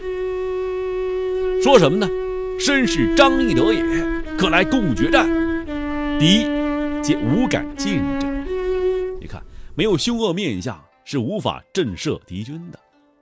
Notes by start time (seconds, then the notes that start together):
0.00 F#4
2.82 E4
4.24 D#4
4.95 E4
5.65 D4
7.75 C#4
8.45 F#4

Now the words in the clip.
说什么呢？身是张翼德也，可来共决战，敌皆无敢近者。你看，没有凶恶面相是无法震慑敌军的。